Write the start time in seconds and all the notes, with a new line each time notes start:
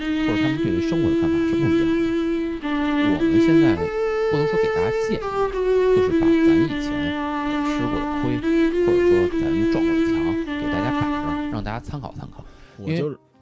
0.00 D#4
0.56 E4
2.62 D4
3.19 E4
3.76 A4
5.21 G4
5.53 F#4
6.10 E4
6.68 D4
8.42 E4
8.71 F4
9.32 E4
10.46 D4